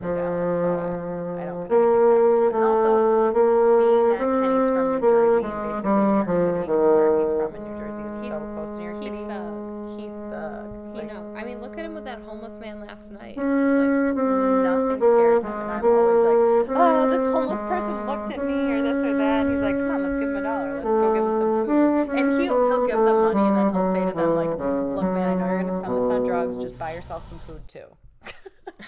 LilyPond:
\new Staff \with { instrumentName = "bassoon" } { \time 4/4 \tempo 4 = 72 f2 ais4 a4 | ais4 c'4 ais8 gis8 g8 f8 | dis4 gis2.~ | gis1 |
cis'4 c'4 ais8 gis8 ais4 | c'4 gis4 cis'2~ | cis'4 a4 d'8 cis'8 b8 a8 | g8 fis8 e8 cis8 fis4 b,4 | }